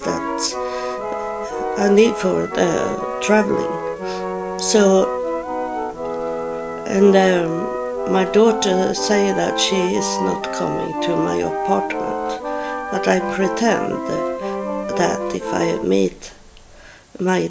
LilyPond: <<
  \new Staff \with { instrumentName = "flute" } { \time 4/4 \tempo 4 = 121 cis''4 dis''4 e''4 fis''4 | e''2 dis''4 cis''4~ | cis''2 dis''8 e''8 fis''4 | e''2. dis''4 |
e''4 fis''4 g''4. a''8 | ais''4 a''2 g''4 | fis''4 g''2~ g''8 f''8 | e''4 d''2 c''4 | }
  \new Staff \with { instrumentName = "saxophone" } { \time 4/4 gis'8 ais'8 b'2.~ | b'4 cis''4. b'4. | ais'2 b'4. a'8 | gis'2 fis'2 |
g'4 a'4 g'4 c''4 | b'4 dis''4 d''4 g'4 | c''4 d''4. b'8 c''8 d''8 | c''2 b'4 a'4 | }
  \new Staff \with { instrumentName = "saxophone" } { \time 4/4 e'4 fis'4 gis'4 fis'4 | gis'4 fis'2 gis'4 | fis'2~ fis'8 e'8 dis'4 | b2 cis'4 b4~ |
b4 c'4 d'4 e'8 fis'8 | g'2 f'4 dis'4~ | dis'4 d'4 g'8 f'8 e'8 d'8 | e'8 f'8 g'8 d'8 g'8 f'8 e'4 | }
  \new Staff \with { instrumentName = "bassoon" } { \time 4/4 cis'4 b4 gis4 dis4 | gis4 ais4 b4 e4 | fis2 b4 b,4 | e2 ais4 b4~ |
b4 a4 b4 a4 | g4 c'4 d'4 dis'4 | a4 b4. g8 a8 b8 | c'4 g2 a4 | }
>>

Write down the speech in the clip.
that I need for the traveling. So, and um, my daughter say that she is not coming to my apartment, but I pretend that if I meet my